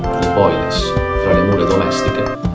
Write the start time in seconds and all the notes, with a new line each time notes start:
0.00 A3 C4 C5 F5
0.43 D#5
0.78 B3 G4 D5
1.57 C4 C5 D#5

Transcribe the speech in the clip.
le boilers tra le mura domestiche